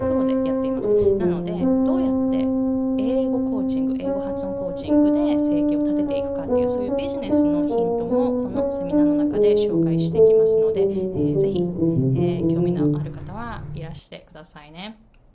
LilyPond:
\new Staff \with { instrumentName = "tuba" } { \time 4/4 \tempo 4 = 148 c'2 gis8 g8 f4 | c'1~ | c'2 cis'2 | d'2. cis'4 |
b4 cis'4 d'4 ais4 | b4 cis'4 d'4 gis4 | e4 a4. g8 fis8 d8 | g8 f8 e8 c8 f8 e8 f8 d8 | }